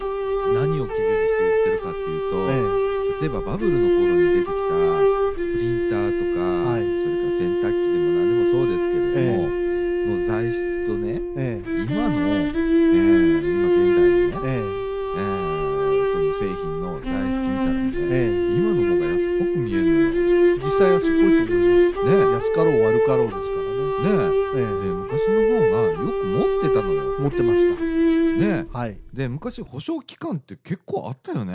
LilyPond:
\new Staff \with { instrumentName = "viola" } { \time 4/4 \tempo 4 = 67 g'4 a'4 g'2 | f'4 g'4 f'2~ | f'1~ | f'4 e'16 d'8. e'4 f'4 |
g'2. c'4 | f'2 e'8 f'8 g'8 e'8 | f'8 g'8 a'4 g'2 | a'4 g'4. f'8 e'4 | }